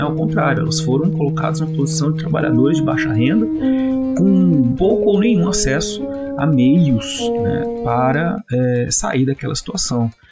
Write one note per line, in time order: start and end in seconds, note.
0.00 2.38 D#3
2.38 3.58 D#4
3.60 4.80 C4
4.81 5.98 G#3
5.98 7.18 C#4
7.18 8.38 A#3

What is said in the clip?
Ao contrário, elas foram colocadas na posição de trabalhadores de baixa renda com pouco ou nenhum acesso a meios né, para é, sair daquela situação.